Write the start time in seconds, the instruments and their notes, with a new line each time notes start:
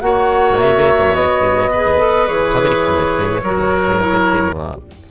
0.00 bassoon A#3, clarinet F#4, oboe C#5, flute F#5
0.58 flute E5
1.14 bassoon B3, flute D#5
1.71 clarinet G#4, oboe B4
1.99 clarinet A4
2.27 bassoon E3, clarinet G#4, flute C#5
3.42 bassoon F#3, clarinet F#4, oboe A#4
3.99 clarinet E4